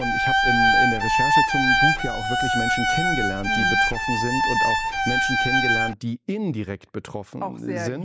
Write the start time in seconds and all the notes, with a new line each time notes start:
0.00 G5
1.00 A5
1.48 G5
1.98 F#5
3.43 G5
3.94 A5
4.91 G5